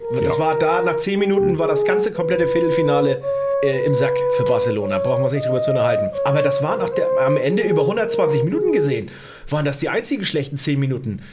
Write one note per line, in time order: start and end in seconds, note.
0.00 1.06 A#4
1.07 1.56 G4
1.56 2.09 G#4
2.14 3.20 B4
3.20 3.72 C#5
3.72 4.78 B4
4.79 5.32 C#5
5.34 6.12 D#5
6.12 6.65 C#5
6.66 6.78 C5
6.78 6.91 A#4
6.91 7.44 C5
7.44 7.97 G#4
7.97 8.49 A#4
8.49 9.02 G#4